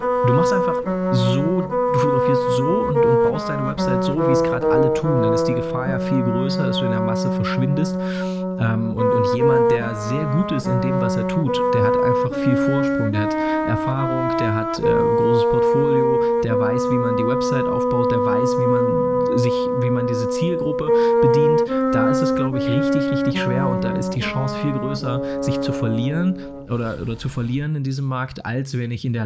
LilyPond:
\new Staff \with { instrumentName = "bassoon" } { \time 4/4 \tempo 4 = 72 b4 fis4 b4. ais8 | gis8 fis8 e8 dis8 e4 fis4~ | fis2~ fis8. b8 ais8 gis16~ | gis8. fis4 b4 cis'4 dis'16~ |
dis'8. e'4 ais2 b16~ | b1~ | b4 ais4 c'4 cis'4 | fis4 gis4 cis2 | }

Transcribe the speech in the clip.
Du machst einfach so, du fotografierst so und, und baust deine Website so, wie es gerade alle tun, dann ist die Gefahr ja viel größer, dass du in der Masse verschwindest. Ähm, und, und jemand, der sehr gut ist in dem, was er tut, der hat einfach viel Vorsprung, der hat Erfahrung, der hat äh, großes Portfolio, der weiß, wie man die Website aufbaut, der weiß, wie man sich, wie man diese Zielgruppe bedient. Da ist es, glaube ich, richtig, richtig schwer und da ist die Chance viel größer, sich zu verlieren oder, oder zu verlieren in diesem Markt, als wenn ich in der